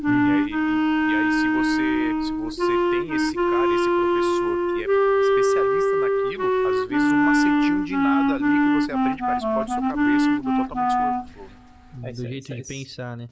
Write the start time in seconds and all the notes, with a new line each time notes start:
0.00 D4
0.49 D#4
2.57 F4
3.05 D#4
3.34 F4
4.84 G4
6.35 F#4
6.89 D4
7.88 C#4
8.38 D4
8.89 C4
9.18 B3
9.40 A3
9.67 B3
9.79 C4
9.93 D4
10.41 C4
10.73 B3